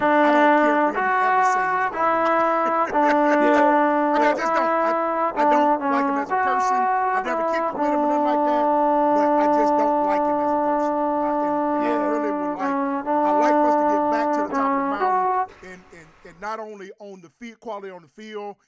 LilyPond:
\new Staff \with { instrumentName = "trombone" } { \time 4/4 \tempo 4 = 124 d'2 fis'2 | e'2 d'2~ | d'4 e'2 d'4 | cis'4 fis'2 e'4 |
d'1~ | d'1~ | d'2 cis'4 d'4~ | d'2 cis'4 fis'4 | }